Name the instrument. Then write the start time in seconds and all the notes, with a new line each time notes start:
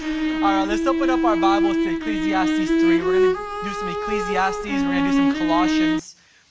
viola
0.00 D#4
0.68 E4
2.01 D#4
2.67 E4
3.01 F#4
3.33 G#4
4.68 C#4
5.34 D#4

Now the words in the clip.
All right, let's open up our Bibles to Ecclesiastes 3. We're going to do some Ecclesiastes, we're going to do some Colossians.